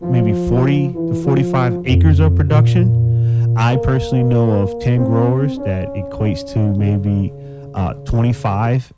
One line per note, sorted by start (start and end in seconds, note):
0.01 0.94 F3
0.94 1.23 E3
1.23 1.85 F3
1.86 2.48 F2
2.49 3.71 A#2
3.71 4.95 A#3
4.97 5.56 C4
5.56 6.78 C#4
6.78 8.63 C#3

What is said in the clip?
maybe 40 to 45 acres of production. I personally know of 10 growers that equates to maybe uh, 25